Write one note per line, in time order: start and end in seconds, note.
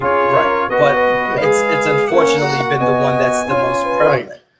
0.00 0.69 C#4
0.00 0.70 F4
0.00 0.32 G#4
0.00 0.69 C#5
0.32 0.67 A#4
0.69 1.38 B3
0.69 1.40 F#4
0.69 2.10 B4
0.69 1.37 D#5
1.37 2.09 G#3
1.37 2.11 G#4
1.37 2.07 F5
2.07 2.79 A#3
2.07 2.41 C#4
2.07 2.77 A#4
2.07 2.77 F#5
2.41 3.45 F#4
2.77 3.48 B3
2.77 3.47 D#5
2.77 4.17 G#5
3.48 4.17 C#4
3.48 4.17 F4
3.48 3.83 C#5
3.83 4.17 B4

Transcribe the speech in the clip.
right, but yeah. it's it's unfortunately been the one that's the most prevalent,